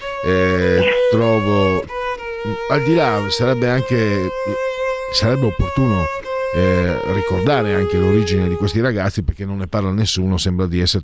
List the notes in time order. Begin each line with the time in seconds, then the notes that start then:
0.00 C#5
0.60 B4
1.20 C#5
1.88 B4
2.17 A#4
3.75 C5
5.59 C#5
6.24 C5
6.86 A#4
7.49 G#4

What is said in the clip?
eh, trovo al di là sarebbe anche sarebbe opportuno eh, ricordare anche l'origine di questi ragazzi perché non ne parla nessuno, sembra di essere